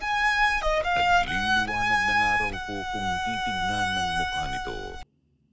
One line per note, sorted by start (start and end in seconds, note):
0.00 0.61 G#5
0.61 0.83 D#5
0.83 1.26 F5
1.26 1.67 F#5
1.67 2.52 G#5
2.52 5.03 F#5